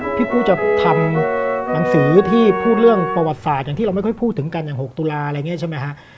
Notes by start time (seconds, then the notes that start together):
0.00 C#4 E4 G#4 E5
0.29 F#4 A#4
0.56 G#3 G#4 B4
1.12 A#3 F#4 C#5
1.65 B3 B4 D#5
2.16 A#4 C#5
2.22 F#3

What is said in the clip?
พี่ปู้จะทำ หนังสือที่พูดเรื่องประวัติศาสตร์อย่างที่เราไม่ค่อยพูดถึงกันอย่าง 6 ตุลาอะไรเงี้ยใช่ไหมฮะ